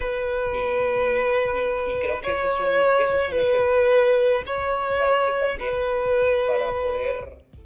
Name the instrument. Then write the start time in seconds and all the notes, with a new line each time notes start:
violin
0.00 B4
2.23 C#5
3.31 B4
4.46 C#5
5.59 B4